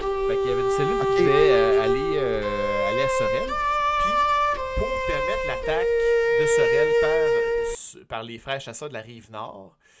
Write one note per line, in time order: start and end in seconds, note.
0.00 2.41 G4
2.42 3.48 C5
3.48 4.55 D5
4.56 5.62 C5
5.62 7.75 A#4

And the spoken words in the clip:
fait qu'il y avait une cellule qui devait euh, aller euh, aller à Sorel puis pour permettre l'attaque de Sorel par, par les frères chasseurs de la rive nord,